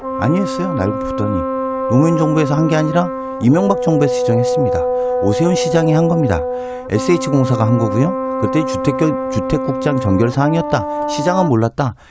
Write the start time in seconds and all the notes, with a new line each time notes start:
0.00 C4
3.46 B3
6.90 C4
10.38 D4